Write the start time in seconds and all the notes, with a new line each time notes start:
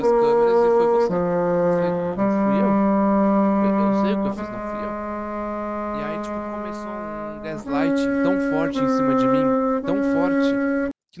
0.00 A#3
1.08 F3
2.16 G3
4.36 G#3
7.64 C#4
8.73 C4
9.81 C#4